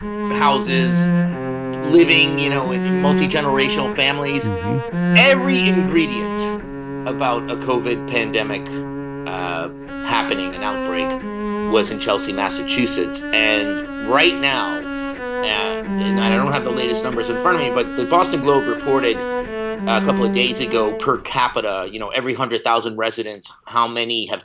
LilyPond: \new Staff \with { instrumentName = "cello" } { \time 4/4 \tempo 4 = 91 gis4 f4 c4 cis4 | fis4 gis4 ais4. f8 | fis4 gis4 cis2~ | cis2. cis'4 |
c'4 gis4 cis'2 | d'4 cis'4 d'8 cis'8 b8 a8 | g4 a4 b4 cis'4 | d'8 cis'8 b8 a8 g4 a4 | }